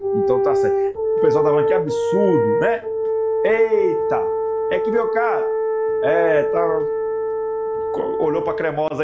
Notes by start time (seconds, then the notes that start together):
0.00 G4
0.95 A4
1.86 A#4
2.82 A4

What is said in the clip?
Então tá certo. O pessoal tá falando que absurdo, né? Eita! É que meu cara, é, tá. Olhou pra cremosa